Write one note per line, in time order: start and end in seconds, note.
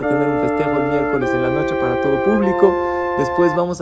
0.00 1.21 D4
0.00 1.19 A4
0.00 1.20 D5
0.00 1.21 F5
1.19 2.40 E4
1.19 2.39 G4
1.19 3.58 C5
1.19 2.41 G5
2.40 3.58 F4
2.40 3.58 A5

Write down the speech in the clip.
a tener un festejo el miércoles en la noche para todo público. Después vamos